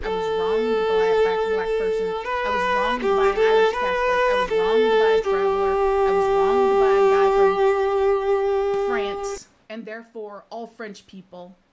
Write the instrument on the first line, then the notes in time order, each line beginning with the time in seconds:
violin
0.03 A4
2.24 B4
3.02 G4
3.35 A4
3.73 B4
4.49 A4
5.24 G4